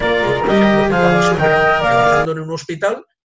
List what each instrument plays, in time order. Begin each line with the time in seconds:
0.00 double bass A#3, cello F4, flute A#4, clarinet D5
0.22 double bass G#3
0.47 double bass G3, cello G4, clarinet D#5
0.90 double bass F3, cello G#4, flute C5, clarinet F5
1.11 flute D5
1.37 double bass D#3, cello A#4, flute D#5, clarinet G5
1.80 double bass A#3, flute D5, clarinet F5
2.07 cello G#4